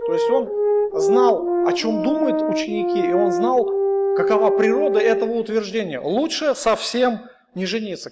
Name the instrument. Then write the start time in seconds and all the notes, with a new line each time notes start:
horn
0.00 A#4
0.45 G#4
0.90 G4
1.37 F4
1.79 D#4
2.66 F4
3.55 G4